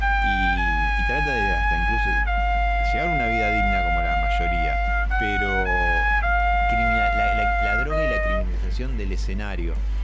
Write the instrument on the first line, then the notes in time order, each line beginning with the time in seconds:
trumpet
0.00 G5
0.56 G#5
2.25 F5
5.09 F#5
5.65 G#5
6.22 F5
7.89 D#5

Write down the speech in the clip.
y, trata de hasta incluso llevar una vida digna como la mayoría, pero la, droga y la criminalización del escenario.